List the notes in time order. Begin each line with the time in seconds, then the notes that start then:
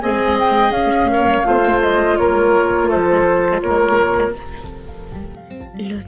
0.00 C4 G#4 D#5 G#5
0.39 G5
0.70 C#4 F5
1.09 A#4 C#5
1.44 A3 F4 C5
1.81 D#5
2.17 A#3 A#4 C#5
2.88 F3 A4 C5
3.60 A#3 A#4 C#5